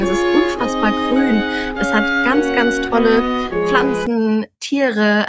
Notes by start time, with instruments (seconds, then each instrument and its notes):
0.00 tuba C#4, viola F4, horn G#4, oboe C#5
0.57 tuba C4, viola D#4, oboe D#5
1.15 oboe F#5
1.75 tuba C#4, viola C#4, oboe F5
2.29 tuba A#3, horn F#4, oboe F#5
2.90 viola B3, tuba B3, oboe D#5
3.50 tuba F3, viola G#3, horn G#4, oboe C#5
3.79 oboe B4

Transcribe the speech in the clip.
Es ist unfassbar grün. Es hat ganz, ganz tolle Pflanzen, Tiere.